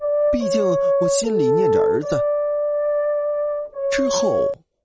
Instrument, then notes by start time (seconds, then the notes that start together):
horn
0.00 D5
0.40 C#5
1.23 A4
2.02 D5
3.72 C#5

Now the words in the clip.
毕竟我心里念着儿子。之后，